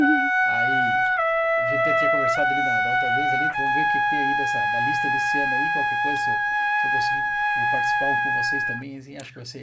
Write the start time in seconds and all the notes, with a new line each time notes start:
0.00 F#5
1.18 E5
2.34 F#5
3.52 G#5